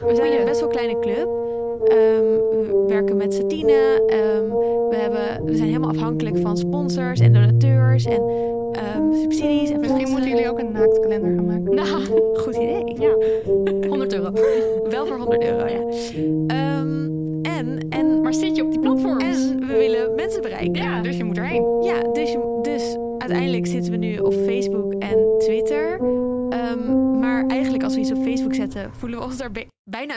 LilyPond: \new Staff \with { instrumentName = "tuba" } { \time 4/4 \tempo 4 = 67 ais2 a4 g4 | a4 ais4 dis4 f4 | ais,4 ais4 dis'8 d'8 c'8 ais8 | a8 f8 g8 a8 ais8 a8 g4 |
a4 ais4 dis2 | dis'4 c'4 a4 f4 | ais2 f4 g4 | a4 b4 c'2 | }